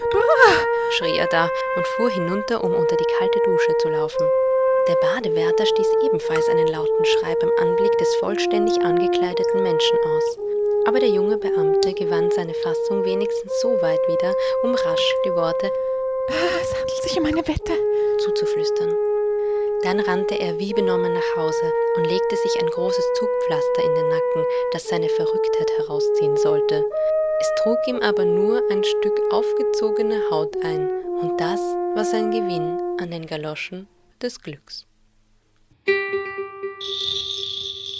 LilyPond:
\new Staff \with { instrumentName = "horn" } { \time 4/4 \tempo 4 = 58 ais'4 c''4. ais'4. | c''4 a'4 ais'8 a'8 ais'4 | f'4 ais'4 gis'4 g'8 gis'8 | ais'4 c''2.~ |
c''4 gis'2. | ais'2 b'2 | a'4 gis'4 dis''4 gis'4~ | gis'4. fis'8 f'2 | }